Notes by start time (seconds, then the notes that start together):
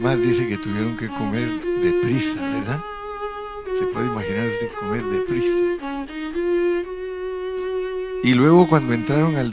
0.00 F4
0.51 D#4
1.08 C#4
1.34 D#4
1.62 F4
2.12 D#4
2.36 C#4
2.66 G#4
3.66 F#4
3.94 G#4
4.19 A#4
4.72 G#4
5.00 F#4
5.26 F4
5.79 C#4
6.08 D#4
6.33 F4
6.84 F#4
8.43 D#4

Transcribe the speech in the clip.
más, dice que tuvieron que comer deprisa, ¿verdad? Se puede imaginar usted comer deprisa. Y luego cuando entraron al